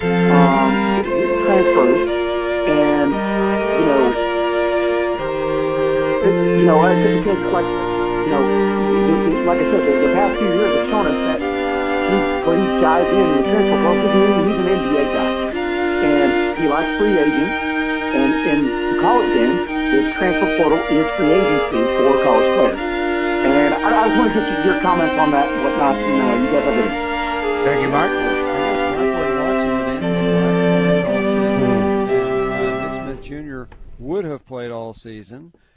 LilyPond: <<
  \new Staff \with { instrumentName = "violin" } { \time 4/4 \tempo 4 = 58 f''4 c''4 d''4 dis''4 | d''4 c''2 ais'4~ | ais'4 c''4 d''8 dis''8 f''4 | dis''4 d''4 dis''4 f''4 |
g''4. gis''8 ais''4 g''4 | f''4 dis''4 f''4 g''4~ | g''4 f''2 g''8 f''8 | e''4 d''2 e''4 | }
  \new Staff \with { instrumentName = "violin" } { \time 4/4 a'8 ais'8 c''4 ais'2~ | ais'2 a'4 f'4 | g'4 f'2 g'4~ | g'2. ais'4~ |
ais'2.~ ais'8 dis''8 | d''4 c''4 ais'2 | c''2 ais'8 gis'8 g'4~ | g'4 a'4 g'2 | }
  \new Staff \with { instrumentName = "viola" } { \time 4/4 c'4 f'2 g'4 | f'4 g'4 f'8 dis'8 d'4~ | d'4 c'4 ais8 c'8 d'4 | c'4 b4 c'4 f'4 |
dis'2 f'4 dis'8 ais'8~ | ais'8 gis'8 g'4 f'4 dis'4~ | dis'2 d'2 | c'2 b4 g4 | }
  \new Staff \with { instrumentName = "cello" } { \time 4/4 f8 g8 a4 ais4 g8 a8 | ais4 dis4 f4 ais,4 | g4 a4 ais4 b4 | c'4 g4 c'4 d'4 |
dis'2 d'4 dis'4 | ais4 c'4 d'4 dis'8 d'8 | c'8 ais8 gis8 a8 ais4 b4 | c'4 f4 g4 c4 | }
>>